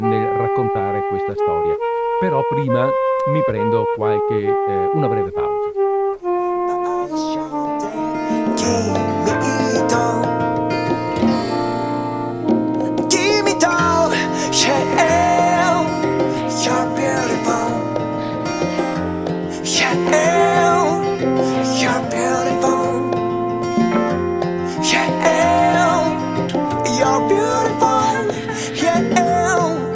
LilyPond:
\new Staff \with { instrumentName = "saxophone" } { \time 4/4 \tempo 4 = 68 g'4. gis'8 ais'4 c''4 | ais'8 gis'8 g'4 gis'8 g'8 f'4 | dis'8 d'8 dis'4 d'4 dis'4~ | dis'4 d'4 dis'2~ |
dis'1~ | dis'2~ dis'8 f'8 g'4 | c'4 f'2. | dis'2 d'2 | }